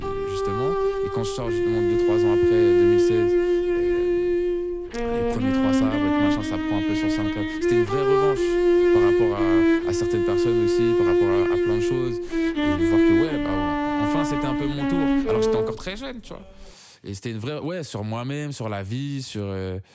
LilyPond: \new Staff \with { instrumentName = "viola" } { \time 4/4 \tempo 4 = 122 g'2. f'4~ | f'1~ | f'2 ais4 c'4 | d'4 dis'2~ dis'8 f'8 |
g'4 f'2 e'4 | f'1~ | f'4 e'8 d'8 e'4 d'4~ | d'2 cis'4 a4 | }